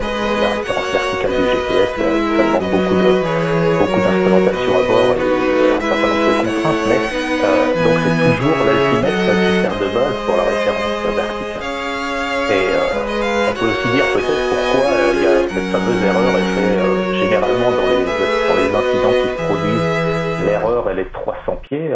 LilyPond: <<
  \new Staff \with { instrumentName = "violin" } { \time 4/4 \tempo 4 = 93 dis''4 fis''4 dis''4 e''4 | dis''4 cis''2 dis''4 | b'4 e''4 fis''2 | gis''4 e''4 fis''4 dis''4~ |
dis''2 f''2~ | f''16 dis''16 f''8 fis''4 gis''2 | fis''2 cis''4 dis''4 | e''4 dis''4 e''2 | }
  \new Staff \with { instrumentName = "violin" } { \time 4/4 b'4 cis''4 b'4. ais'8 | b'2 ais'4 b'4 | fis'4 b'4 cis''4 b'4~ | b'4 cis''4 dis''4 c''4~ |
c''2 cis''2 | b'4 cis''4 dis''4 cis''8 gis'8 | ais'2. b'4~ | b'1 | }
  \new Staff \with { instrumentName = "viola" } { \time 4/4 gis'4 fis'2 e'4 | fis'4 gis'4 fis'2 | dis'4 e'2 dis'4 | b4 gis'4 a'4 gis'4~ |
gis'1~ | gis'4 fis'2 f'4 | cis'2 fis'2 | gis'4 fis'4 gis'2 | }
  \new Staff \with { instrumentName = "cello" } { \time 4/4 gis4 ais4 b8 ais8 gis4 | fis4 e4 fis4 b,4 | b8 a8 gis4 a4 b4 | e4 cis4 fis4 gis4~ |
gis2 cis'2 | gis4 ais4 b4 cis'4 | fis2. b4 | a4 b4 e2 | }
>>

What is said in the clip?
la référence verticale du GPS. Ça demande beaucoup de beaucoup d'instrumentation à bord et, un certain nombre de contraintes, mais euh, donc c'est toujours l'altimètre qui sert de base pour la référence verticale. Et euh, on peut aussi dire peut-être pourquoi euh, il y a cette fameuse erreur. Elle fait euh, généralement dans les, dans les incidents qui se produisent, l'erreur elle est de 300 pieds.